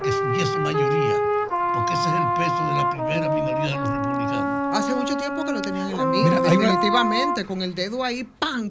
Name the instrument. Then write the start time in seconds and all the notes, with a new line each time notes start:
trombone
0.00 G4
0.73 G#4
1.50 F4
2.96 D#4
3.70 C#4
5.96 C4
6.66 F4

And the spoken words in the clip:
que hubiese mayoría, porque ese es el peso de la primera minoría de los republicanos. Hace mucho tiempo que lo tenían en la mira, Mira, hay una- definitivamente, con el dedo ahí, ¡pam!,